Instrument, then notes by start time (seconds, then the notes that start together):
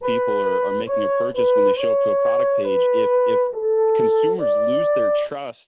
horn
0.01 B4
0.86 C#5
1.34 B4
1.76 C#5
2.64 B4
3.53 A4
4.39 D5